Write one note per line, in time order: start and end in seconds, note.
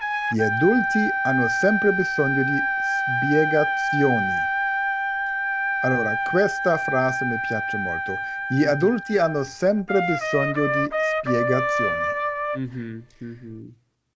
0.00 0.34 G#5
0.37 9.88 G5
9.88 10.20 F5
10.20 10.54 D#5
10.55 10.89 D5
10.91 11.25 D#5
11.26 12.62 D5